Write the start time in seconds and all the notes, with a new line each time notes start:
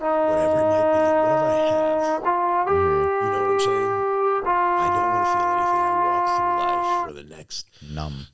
0.00 D#4
2.24 F4
2.66 G4
4.45 F4